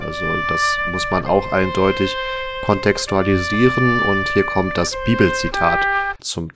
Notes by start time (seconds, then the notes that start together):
0.00 D5
1.24 C5
3.06 D5
4.91 C5
5.52 G4